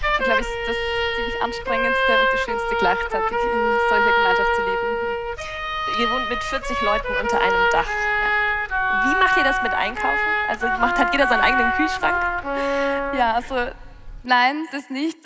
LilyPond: \new Staff \with { instrumentName = "oboe" } { \time 4/4 \tempo 4 = 145 d''8 c''8 ais'2. | c''2 ais'4. a'8 | ais'1~ | ais'4 dis''2. |
cis''4 b'8 ais'4. gis'4~ | gis'4 fis'2. | gis'4. fis'8 f'4 fis'4~ | fis'4 f'4 cis'2 | }